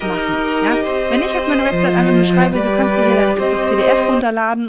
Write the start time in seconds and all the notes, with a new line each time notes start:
0.00 D#4 G4 A#4 D#5
0.83 C4 C5
1.70 F3 F4
2.52 G3 G4 B4 D5
3.37 C4 C5 D#5